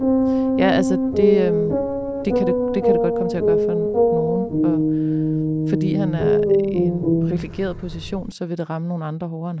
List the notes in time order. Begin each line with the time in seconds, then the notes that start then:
0.00 C4
1.12 G#3
1.70 C#4
2.29 B3
2.81 A#3
3.39 G#3
3.94 A#3
4.50 D#3
6.18 G#3
6.45 G3
6.73 F3
7.03 E3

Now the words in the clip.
ja, altså det, øh, det, kan det, det kan det godt komme til at gøre for nogen, og fordi han er i en privilegeret position, så vil det ramme nogle andre hårdere end